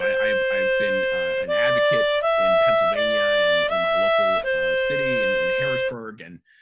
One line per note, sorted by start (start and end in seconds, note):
0.00 1.47 C5
1.47 2.22 D5
2.22 2.95 E5
2.95 3.69 D5
3.69 4.43 E5
4.43 5.91 C5